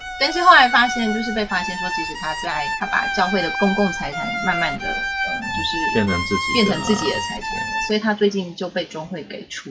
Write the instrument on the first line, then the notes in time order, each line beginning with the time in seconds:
violin
0.00 F#5
1.48 A5
2.14 A#5
2.48 A5
2.81 G5
4.11 F5
4.79 G5
5.41 A5
6.07 C6
6.72 A#5
7.41 A5